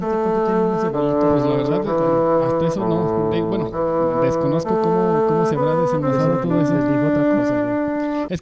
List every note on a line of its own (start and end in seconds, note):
0.00 0.91 A3
0.91 1.84 D3
1.85 2.76 E3
2.76 3.68 A2
3.71 4.64 E3
4.64 5.54 A3
5.54 6.00 B3
6.00 6.47 C4
6.47 8.28 D4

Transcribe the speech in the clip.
¿este por qué tiene una cebollita. de Pues la pinche verdad, eh, hasta eso no. De- bueno, desconozco cómo, cómo se habrá desenlazado Les- todo eso. Les dijo otra cosa, güey. Es